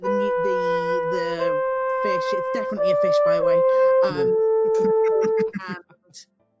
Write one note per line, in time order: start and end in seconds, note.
0.02 1.38 B4
1.38 2.76 C5
2.77 3.40 D5
3.40 4.09 C5
4.14 5.52 A4